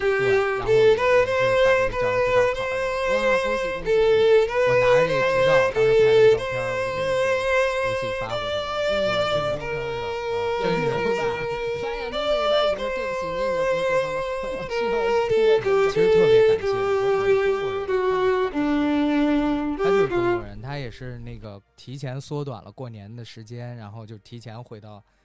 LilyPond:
\new Staff \with { instrumentName = "violin" } { \time 4/4 \tempo 4 = 94 g'4 a'8 b'8 c''4 b'4 | c''2 a'4 b'4 | c''4 a'4 c''2~ | c''4 d''2 ais'4~ |
ais'2. d''4 | c''2. ais'4 | a'8 g'8 a'4 g'2 | fis'4 d'2 g'8 f'8 | }